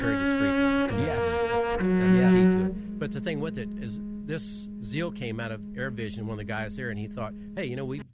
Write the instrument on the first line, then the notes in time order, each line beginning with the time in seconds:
cello
0.00 C#4
0.89 A#3
1.79 F#3
2.68 G#3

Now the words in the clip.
very discreetly. Yes. that's that's Yeah. the key to it. But the thing with it is, this Zeal came out of Arab Vision, one of the guys there, and he thought, hey, you know, we've